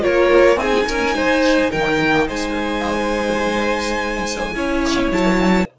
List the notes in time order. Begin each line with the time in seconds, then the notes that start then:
0.00 F4 A#4 C#5
0.07 A#3
0.56 C4 D#4 G#4 G#5
0.87 C#4 A#4
1.15 D#4 C5
1.70 D#3 A#4 G5
2.27 G#3 C5 G#5
4.54 C#4 E4 C#5
5.11 F#3 A5